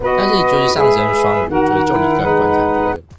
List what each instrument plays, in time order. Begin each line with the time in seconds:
0.00 tuba B3, saxophone F#4 B4, flute D#5
0.75 tuba G#3, saxophone G#4, flute E5
1.47 tuba D#3, saxophone F#4 A#4, flute F#5
1.87 saxophone E4
2.21 tuba G#3, saxophone D#4 B4